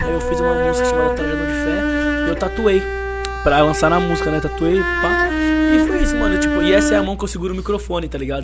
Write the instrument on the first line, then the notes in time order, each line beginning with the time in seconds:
cello
0.00 B3
1.18 D4
2.37 G4
4.74 F4
5.27 D#4
5.89 D4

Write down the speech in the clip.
Aí eu fiz uma música chamada Trajadão de Fé e eu tatuei. Pra lançar na música, né? Tatuei, pá. E foi isso, mano. Tipo, e essa é a mão que eu seguro o microfone, tá ligado?